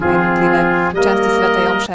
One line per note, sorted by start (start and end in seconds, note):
0.00 0.92 F3
0.00 0.93 C4
0.00 0.94 F4
0.00 0.94 G#4
0.92 1.86 G3
0.92 1.87 A#3
0.92 1.87 A#4
0.92 1.87 D#5